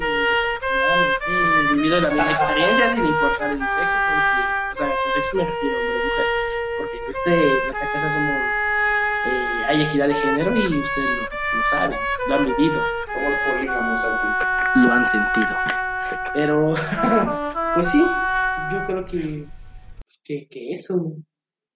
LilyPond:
\new Staff \with { instrumentName = "oboe" } { \time 4/4 \tempo 4 = 101 ais'4 c''4 d''4 dis''8 cis''8 | c''4 ais'8. gis'16 g'2 | c''4 ais'2. | c''4 gis'2.~ |
gis'4 a'8 b'8 cis''4 d''4 | cis''8 b'8 ais'4 gis'4 fis'4~ | fis'1~ | fis'8 e'8 d'8 e'8 fis'2 | }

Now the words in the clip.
desafortunadamente vivido la misma experiencia sin importar el sexo, porque, o sea, con sexo me refiero a hombre o mujer, porque en, este, en esta casa somos, eh, hay equidad de género y ustedes lo, lo saben, lo han vivido, Somos polígamos aquí. lo han sentido. Pero, pues sí, yo creo que, que, que eso.